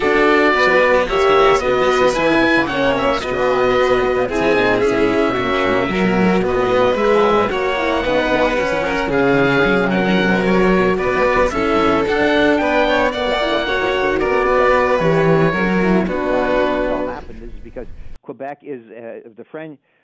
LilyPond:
<<
  \new Staff \with { instrumentName = "oboe" } { \time 4/4 \tempo 4 = 112 d''2 e''4 dis''4 | gis''4 fis''8 e''8 dis''2 | gis''4 e''2. | dis''4 e''4 fis''2~ |
fis''4 f''4. fis''4 cis''8~ | cis''8 d''4 e''4 fis''4 g''8~ | g''8 fis''2 d''4. | cis''2 b'2 | }
  \new Staff \with { instrumentName = "violin" } { \time 4/4 a'4 b'4 cis''4 b'4~ | b'4 cis''4 b'2 | gis'2 fis'4 ais'4 | b'2 cis''4 b'4~ |
b'8 ais'8 gis'4. ais'4.~ | ais'8 b'4 a'2 b'8 | cis''8 d''4 cis''4 ais'8 b'4~ | b'4 ais'4 fis'2 | }
  \new Staff \with { instrumentName = "horn" } { \time 4/4 fis'2 g'4 fis'4 | e'4 cis'4 fis'2 | e'8 dis'8 e'4 cis'4 fis'4~ | fis'4 gis'4 fis'8 e'8 dis'4 |
cis'2.~ cis'8 fis'8~ | fis'4. e'4 d'4.~ | d'8 b8 e'8 fis'2~ fis'8 | g'4 fis'8 e'8 d'2 | }
  \new Staff \with { instrumentName = "cello" } { \time 4/4 d'4 b4 ais4 b4 | e'4 ais4 b2 | c'4 cis'4 ais4 fis4 | b4 gis4 ais4 b4 |
cis'4 cis4 fis2~ | fis8 b4 cis'4 d'4 b8~ | b8 ais2 b4. | e4 fis4 b2 | }
>>